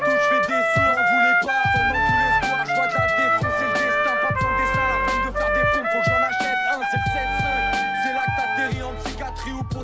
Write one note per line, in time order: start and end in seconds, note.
0.00 0.48 D5
0.49 0.96 E5
0.96 1.45 F5
1.47 1.93 G5
1.93 2.41 A5
2.41 2.65 G5
2.67 2.91 F5
2.91 3.40 E5
3.42 4.35 D5
4.35 5.32 C5
5.34 5.83 D5
5.83 6.28 E5
6.28 6.77 F#5
6.80 8.74 G5